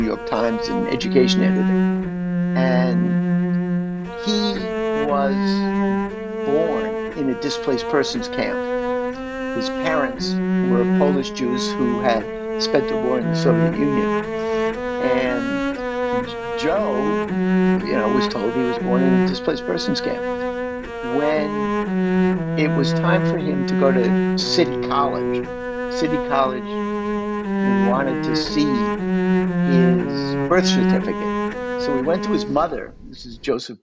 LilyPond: \new Staff \with { instrumentName = "cello" } { \time 4/4 \tempo 4 = 59 ais4 fis4 f2 | ais8 a8 g4 a4 ais4 | b4 c'4 fis4 gis4 | a4 e8 gis8 a8 b8 cis'8 b8 |
ais8 gis8 fis8 gis8 ais8 fis8 b4~ | b8 ais8 gis8 fis8 e4 fis4 | b,4 b4 gis4 g8 dis8 | gis8 fis8 f8 cis8 fis8 gis8 b8 gis8 | }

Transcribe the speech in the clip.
York Times and education editor. And he was born in a displaced persons camp. His parents were Polish Jews who had spent the war in the Soviet Union. And Joe, you know, was told he was born in a displaced persons camp. When it was time for him to go to City College, City College wanted to see his birth certificate. So we went to his mother. This is Joseph